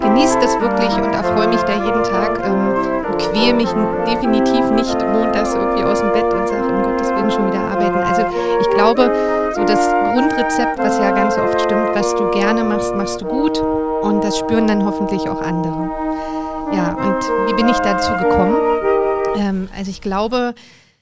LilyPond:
<<
  \new Staff \with { instrumentName = "flute" } { \time 4/4 \tempo 4 = 99 g'8 a'8 ais'4 c''4 d''4 | c''4 ais'4 a'4 g'4 | dis''4 d''4.~ d''16 c''4~ c''16~ | c''8. f''4 cis''4 dis''4 f''16~ |
f''8. g''4 f''4 dis''4 d''16~ | d''4.~ d''16 g''2~ g''16~ | g''1~ | g''4 f''4. dis''4. | }
  \new Staff \with { instrumentName = "flute" } { \time 4/4 e'4 d'8 e'8 f'2~ | f'8 e'8 d'4 c'8 d'8 e'4 | f'1~ | f'8. c''4 ais'4 dis'4 ais'16~ |
ais'4.~ ais'16 c''2 ais'16~ | ais'1~ | ais'1 | c''2 ais'2 | }
  \new Staff \with { instrumentName = "saxophone" } { \time 4/4 c'4 ais4 a4 ais8 a8 | g4 f8 g8 a8 ais8 c'4~ | c'2 ais8. c'4~ c'16~ | c'8. f'4. g'8 gis'4 f'16~ |
f'8. dis'4 c'4 f'4~ f'16~ | f'4.~ f'16 dis'2~ dis'16~ | dis'1~ | dis'2 d'4 g'4 | }
  \new Staff \with { instrumentName = "bassoon" } { \time 4/4 c4 g4 f4 ais,4 | c4 d8 e8 f4 c4 | a4 ais2~ ais8. a16~ | a8. f4 ais4 c'4 d'16~ |
d'8. dis'4 a2 ais16~ | ais8. ais,4 dis2~ dis16~ | dis2 dis'4. d'8 | c'8 ais8 gis4 ais4 dis4 | }
>>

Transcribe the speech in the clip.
genieße das wirklich und erfreue mich da jeden Tag ähm, und quäle mich definitiv nicht montags irgendwie aus dem Bett und sage, um Gottes Willen schon wieder arbeiten. Also ich glaube, so das Grundrezept, was ja ganz oft stimmt, was du gerne machst, machst du gut und das spüren dann hoffentlich auch andere. Ja, und wie bin ich dazu gekommen? Ähm, also ich glaube,